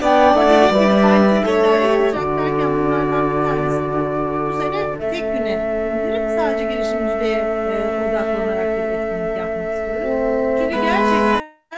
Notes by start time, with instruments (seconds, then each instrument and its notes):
0.00 cello B3, horn D4, violin D5, flute G5
0.34 cello A3, flute F#5
0.70 cello G3, horn B4, flute E5
1.43 cello A3, horn A4, violin C#5
1.80 horn G4
2.12 cello D3, horn F#4, violin A4, flute D5
4.98 cello A3, horn C#4, flute E5
10.00 horn C4
10.72 cello G#3, horn B3, violin B4